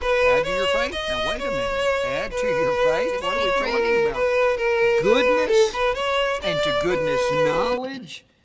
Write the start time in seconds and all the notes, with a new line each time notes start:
0.01 B4
0.43 C#5
0.92 D#5
1.38 C#5
2.30 B4
3.21 C#5
3.66 A#4
4.14 B4
4.57 A#4
5.02 B4
5.47 A4
5.73 B4
5.94 C#5
6.42 D5
6.88 B4